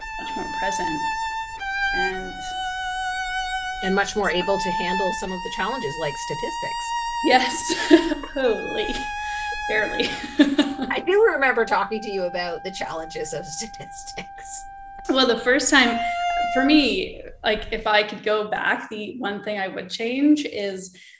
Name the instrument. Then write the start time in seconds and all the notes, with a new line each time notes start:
violin
0.00 A5
1.59 G5
2.12 F#5
4.23 A5
5.27 A#5
8.43 G#5
10.51 G5
15.80 F5